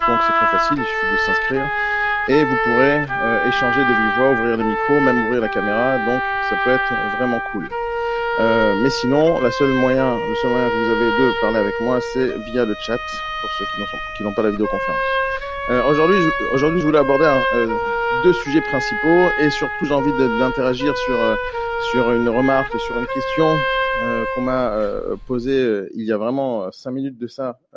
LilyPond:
\new Staff \with { instrumentName = "oboe" } { \time 4/4 \tempo 4 = 78 e'4 a'4 gis'4 a'4 | g'2 a'4 g'4~ | g'2 ais'2 | c''4 ais'2. |
dis''2. c''4 | cis''2 c''4 ais'4 | gis'2 ais'4 b'4 | ais'4 gis'8 ais'8 c''2 | }